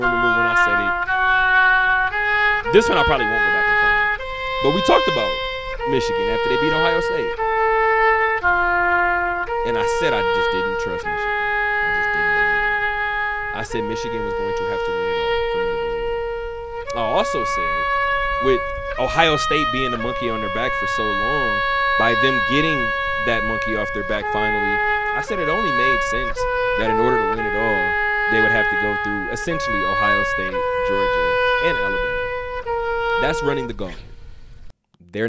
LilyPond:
\new Staff \with { instrumentName = "oboe" } { \time 4/4 \tempo 4 = 57 f'4 fis'4 gis'8 ais'8 gis'4 | c''4. ais'4. a'4 | f'4 ais'4. gis'4.~ | gis'4 ais'2. |
cis''2 dis''4 cis''4~ | cis''2. gis'4 | cis''4 b'8 a'8 gis'2 | cis''4 b'2 ais'4 | }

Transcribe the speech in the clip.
remember when I said it. This one I probably won't go back and find. But we talked about Michigan after they beat Ohio State. And I said I just didn't trust Michigan. I just didn't believe in them. I said Michigan was going to have to win it all for me to believe it. I also said with Ohio State being a monkey on their back for so long, by them getting that monkey off their back finally, I said it only made sense that in order to win it all, they would have to go through essentially Ohio State, Georgia, and Alabama. That's running the gauntlet. They're